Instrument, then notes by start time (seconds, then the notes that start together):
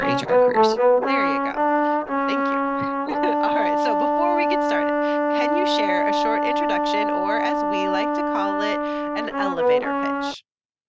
trombone
0.00 C#4
0.28 B3
0.53 A3
0.76 B3
1.03 C#4
1.54 D4
2.07 C#4
3.12 D4
9.31 C#4
9.56 B3
9.83 C#4